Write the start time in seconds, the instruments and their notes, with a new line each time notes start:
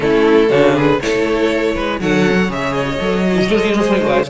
0.00 cello A3, viola C#4, violin E4 A4
0.49 cello D3, viola D4, violin F#4
0.74 violin G#4 B4
1.00 cello A3, viola E4, violin A4 C#5
1.74 cello G#3, violin B4
2.00 cello F#3, viola A4, violin C#5 F#5
2.48 cello C#3, viola G#4, violin E5
2.73 violin D#5
2.99 cello F#3, viola A4
3.28 viola F#4
3.48 cello G#3, viola A4
3.75 viola G#4, violin C5
4.02 viola F#4